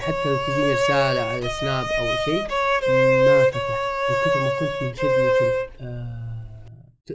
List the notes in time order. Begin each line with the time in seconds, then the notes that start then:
0.00 C#5
1.42 D#5
2.49 C#5
2.81 C5
3.52 C#5
4.97 C5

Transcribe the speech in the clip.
حتى لو تجيني رسالة على سناب أو شيء ما فتحته. من كثر ما كنت منشد للفيلم. آه